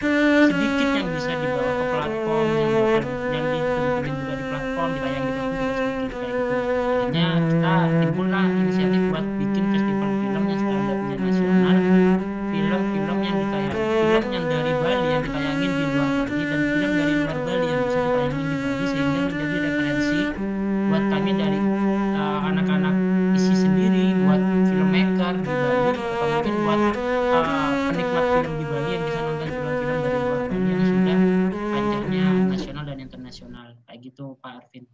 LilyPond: \new Staff \with { instrumentName = "cello" } { \time 4/4 \tempo 4 = 59 d'8 cis'8 b4 a4 b4 | c'2 b4 e4 | fis4 g2 fis4 | g4. a8 b4 cis'4 |
d'4 b4 cis'4 d'4 | g2 fis2~ | fis4 b8 ais8 gis8 b8 cis'8 b8 | ais4 b4 fis4 gis8 fis8 | }